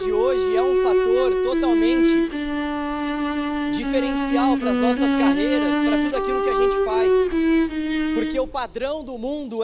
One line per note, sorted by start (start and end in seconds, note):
0.00 1.51 F#4
1.51 2.28 E4
2.32 3.81 D4
3.81 4.58 C#4
4.60 4.96 B3
4.96 5.34 C#4
5.34 6.11 D4
6.14 6.89 G4
6.89 7.27 F#4
7.31 7.68 E4
7.68 8.45 D#4